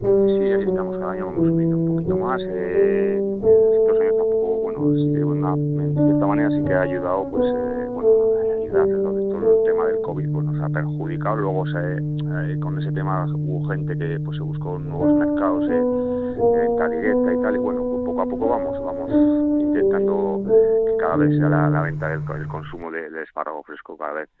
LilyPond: \new Staff \with { instrumentName = "tuba" } { \time 4/4 \tempo 4 = 88 g4 fis4 e4 fis4 | g4 a2 d4~ | d8. d'4 cis'4 b4 a16~ | a8. g4 a4 d4~ d16~ |
d1~ | d2 d'4 b4 | ais4 b2 cis'4 | d'4 g4 a4 d4 | }